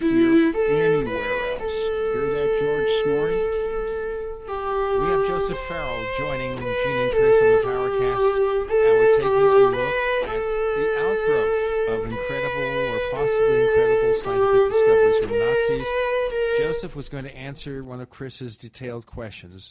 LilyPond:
\new Staff \with { instrumentName = "viola" } { \time 4/4 \tempo 4 = 114 e'4 a'4 b'4 a'4~ | a'1~ | a'8 g'2 c''4.~ | c''8 b'4 a'4 g'4.~ |
g'8 a'4 g'4 b'4 a'8~ | a'2. b'4~ | b'4 a'2 g'4 | a'4 ais'4 b'4 ais'4 | }